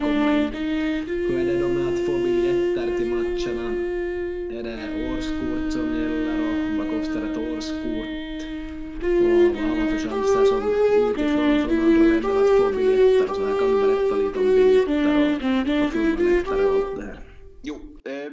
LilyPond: \new Staff \with { instrumentName = "viola" } { \time 4/4 \tempo 4 = 113 d'4 dis'4 f'2~ | f'1~ | f'4 dis'2.~ | dis'1~ |
dis'4 f'4 dis'4 g'4 | gis'4 d'4 e'4 g'4 | fis'4 g'2 fis'4 | d'4 c'8 d'8 e'8 f'8 g'4 | }